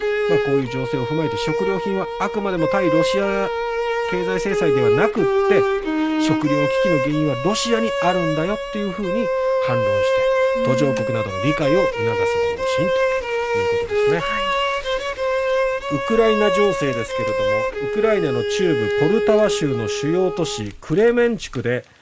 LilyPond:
\new Staff \with { instrumentName = "violin" } { \time 4/4 \tempo 4 = 93 gis'4 ais'2. | c''4 ais'2 gis'4 | g'4 dis'4 c''4 cis''4~ | cis''2 c''2~ |
c''4. cis''8 c''8 ais'4 c''8~ | c''8 ais'4 gis'8 cis''4 c''16 cis''16 c''8~ | c''8 cis''2 c''4 gis'8~ | gis'1 | }